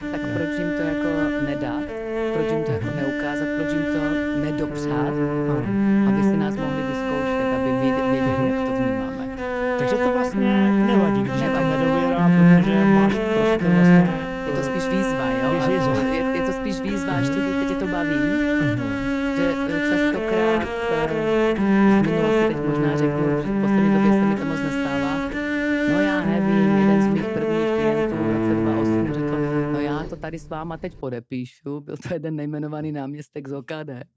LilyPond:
\new Staff \with { instrumentName = "cello" } { \time 4/4 \tempo 4 = 64 d'2 a4 d'4~ | d'4 d4 g4 c'4~ | c'2 b4 g4 | c'4 f8 g8 a8 f8 c'4~ |
c'2 cis'4 d'4 | cis'4 d'8 a8 ais8 a8 g8 a8 | d4 g4 cis'4 d'4 | g4 a4 a,4 d4 | }